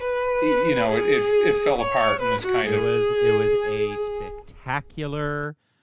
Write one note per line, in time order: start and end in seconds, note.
0.00 0.88 B4
0.88 1.76 G#4
1.79 2.19 C#5
2.19 2.41 B4
2.43 2.65 F#4
2.65 4.41 G#4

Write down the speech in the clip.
you know it, it it fell apart in this kind it of was it was a spectacular